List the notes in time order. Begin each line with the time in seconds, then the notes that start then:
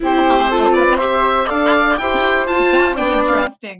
0.00 C4 E4 G4 C5
0.50 F4 A4
0.72 B4 D5
0.97 G4 C5 E5
1.46 D4 A4 D5 F5
1.97 E4 G4 C5 G5
2.46 F4 A5
2.96 B3 D4 D5 G5
3.26 F5